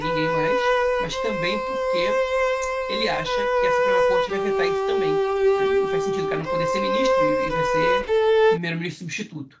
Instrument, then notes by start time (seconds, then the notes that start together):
violin
0.00 B4
1.11 C5
3.25 B4
4.29 G4
6.44 C5
7.50 B4
8.07 A4